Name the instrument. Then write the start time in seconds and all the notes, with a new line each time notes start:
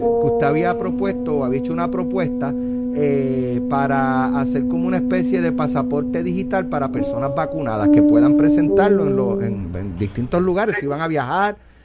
tuba
0.00 A#3
0.86 B3
6.96 C#4
7.80 D4
8.67 G3